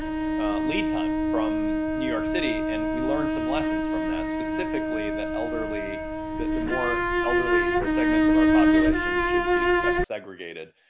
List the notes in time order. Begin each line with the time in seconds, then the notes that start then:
0.00 D#4
6.69 F4
7.84 D#4
8.92 F4